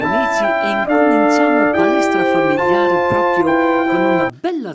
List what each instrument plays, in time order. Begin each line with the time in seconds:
0.00 tuba C#4, trombone E4, horn E5, trumpet A5
0.43 trumpet G5
0.85 tuba D4, trombone A4, horn D5, trumpet F5
1.73 tuba E4, trombone G4, trumpet G5
2.15 horn C5
2.57 trombone F4, tuba F4, trumpet A5
3.42 tuba E4, horn B4, trumpet G5
3.86 trombone E4, horn C5